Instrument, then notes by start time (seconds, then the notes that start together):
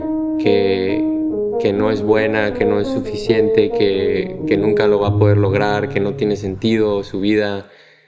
tuba
0.00 D#4
0.44 A#3
0.87 D#4
1.30 G#3
1.52 A#3
1.76 C4
1.96 G#3
2.17 C#4
2.51 B3
2.60 A#3
2.82 C4
3.04 G#3
3.26 A3
3.70 A#3
3.92 G#3
4.15 F#3
4.39 D#3
4.59 G#3
5.05 G#2
5.49 C#3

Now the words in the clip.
que, que no es buena, que no es suficiente, que, que, nunca lo va a poder lograr, que no tiene sentido su vida.